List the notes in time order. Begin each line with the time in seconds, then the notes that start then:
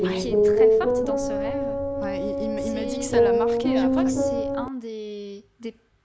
0.00 F#3
0.30 G#3
0.55 A3
0.83 B3
1.04 C#4
3.12 A#3
3.63 C4
4.15 C#4